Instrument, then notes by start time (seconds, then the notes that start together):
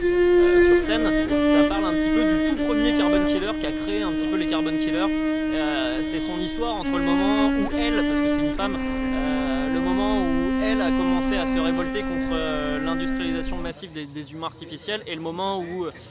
viola
0.00 F4
0.83 D#4
1.29 D4
1.70 D#4
2.56 D4
3.44 D#4
6.82 C#4
7.71 D4
8.58 C4